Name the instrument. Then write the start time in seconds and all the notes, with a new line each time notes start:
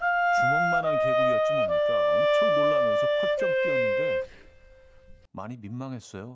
clarinet
0.00 F5
0.82 D#5
1.68 D5
3.37 C5